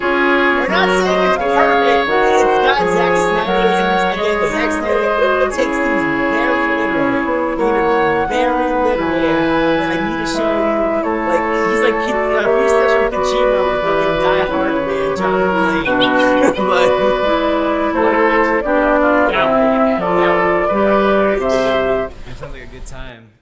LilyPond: <<
  \new Staff \with { instrumentName = "flute" } { \time 4/4 \tempo 4 = 87 cis''4. dis''8 f''4 fis''4 | gis''4 fis''4 dis''2 | cis''2. fis''4~ | fis''4 gis''2 e''4 |
cis''4. d''8 e''4 d''4~ | d''4 cis''2 b'4 | d''2 c''4 d''4 | e''4 d''2 e''4 | }
  \new Staff \with { instrumentName = "oboe" } { \time 4/4 gis'4 ais'8 c''8 cis''4. c''8 | cis''2. c''4 | gis'2. cis''4 | b'1 |
a'2 cis''4 b'4~ | b'2 ais'4 fis'4 | b'2 a'4 g'8 f'8 | e'4 a'4 b'4 c''4 | }
  \new Staff \with { instrumentName = "clarinet" } { \time 4/4 f'4 fis'4 gis'4 fis'4 | gis'4 ais'4 gis'8 dis'8 gis'8 fis'8 | e'1 | dis'4 e'2.~ |
e'4. fis'8 g'4 fis'4 | g'8 fis'8 e'8 g'8 fis'8 e'8 d'4 | fis'4 e'2 d'4 | c'4 f'4 g'2 | }
  \new Staff \with { instrumentName = "bassoon" } { \time 4/4 cis'4 fis4 cis4 dis4 | f4 fis4 gis2 | cis2 cis'8 b8 ais4 | b4 e2 gis4 |
a2 ais4 b4 | e4 cis4 fis4 b,4 | b4 gis4 a4 b4 | c'4 f4 g4 c4 | }
>>